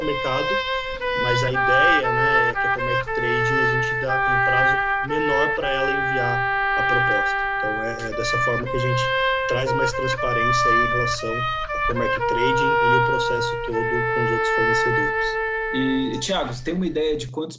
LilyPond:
\new Staff \with { instrumentName = "oboe" } { \time 4/4 \tempo 4 = 118 c''2 b'4 g'4 | a'4 g'8 c''8 a'2 | g'2 a'4 g'4~ | g'1 |
d''4 c''2 ais'8 c''8 | d''2 dis''4 d''8 c''8 | ais'2. a'4~ | a'1 | }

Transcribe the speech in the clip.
mercado, mas a ideia né, é que a Comerc Trading a gente dá um prazo menor para ela enviar a proposta. Então é, é, dessa forma que a gente traz mais transparência aí em relação à Comerc Trading e o processo todo com os outros fornecedores. E, Tiago, você tem uma ideia de quantos